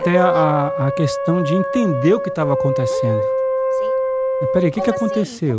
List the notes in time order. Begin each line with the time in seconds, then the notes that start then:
0.00 C5
0.48 C#5
2.39 C5
4.76 C#5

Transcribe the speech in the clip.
até a, a questão de entender o que estava acontecendo. Sim. Peraí, o que, que assim? aconteceu?